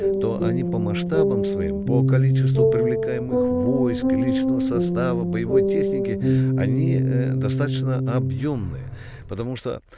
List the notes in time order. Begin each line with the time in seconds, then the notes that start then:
0.00 G3
0.39 F3
1.12 G3
1.86 C3
2.54 A3
3.30 B3
4.01 C4
4.72 F3
5.49 G3
6.21 C3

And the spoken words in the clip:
то они по масштабам своим, по количеству привлекаемых войск, личного состава, боевой техники, они э, достаточно объемные. Потому что